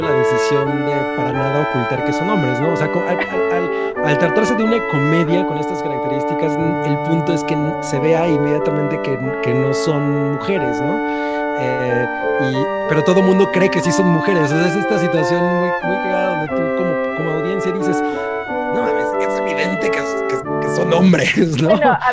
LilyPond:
<<
  \new Staff \with { instrumentName = "trumpet" } { \time 4/4 \tempo 4 = 91 cis''4 fis''4 g''4 fis''4 | e''2 d''4 e''4 | fis''1~ | fis''4 e''2. |
fis''2 g''4 ais''4~ | ais''4 a''4 g''4 a''4 | g''4 e''2 fis''4~ | fis''4 e''2 d''4 | }
  \new Staff \with { instrumentName = "horn" } { \time 4/4 a'1 | b'4 a'8 g'8 fis'4 a'4~ | a'1 | b'2 a'2~ |
a'2 ais'8 c''8 d''4~ | d''2~ d''8 c''4. | d''4 c''4 a'2 | b'2 a'8 g'8 fis'4 | }
  \new Staff \with { instrumentName = "trombone" } { \time 4/4 e'4 d'4 e'4 d'4~ | d'4 cis'4 d'4 e'4 | d'1~ | d'2 cis'2 |
d'2. g'4~ | g'4 f'4 g'4 f'4 | d'4 g'2 fis'8 e'8 | d'2 cis'4 a4 | }
  \new Staff \with { instrumentName = "tuba" } { \time 4/4 a4 d'4 cis'4 d'4 | g4 a4 b4 cis'4 | d'2 d4 d'8 cis'8 | b8 a8 g4 a2 |
d'2 ais8 a8 g8 a8 | ais8 c'8 d'4 e'4 f'4 | b4 c'4 cis'4 d'8 cis'8 | b8 a8 g4 a4 d4 | }
>>